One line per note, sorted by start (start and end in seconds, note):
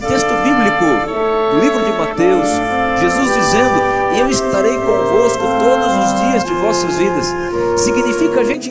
0.00 1.09 D3
0.00 3.23 A4
0.00 1.06 D5
0.00 1.07 F5
1.06 2.15 A3
1.06 2.14 C#5
1.06 2.16 E5
2.15 2.68 D4
2.15 4.29 D5
2.15 3.23 F5
2.68 3.22 C4
3.22 4.28 B3
3.22 5.39 G4
3.22 4.31 G5
4.28 4.81 C4
4.28 7.51 C5
4.28 5.38 E5
4.84 5.36 A#3
5.36 5.90 A3
5.36 6.44 C4
5.36 6.43 F5
5.90 6.43 G3
6.43 7.51 F3
6.43 8.54 F4
6.43 7.50 G#5
7.51 8.54 A#3
7.51 8.54 A#4
7.51 8.54 C#5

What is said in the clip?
texto bíblico do livro de Mateus, Jesus dizendo: Eu estarei convosco todos os dias de vossas vidas, significa a gente